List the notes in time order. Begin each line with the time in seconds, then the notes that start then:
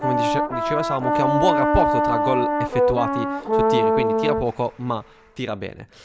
0.00 D4
0.51 E4
1.00 D4
2.71 B3
2.94 C#4
3.47 A3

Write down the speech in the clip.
come dice- diceva Samu, che ha un buon rapporto tra gol effettuati su tiri, quindi tira poco, ma tira bene.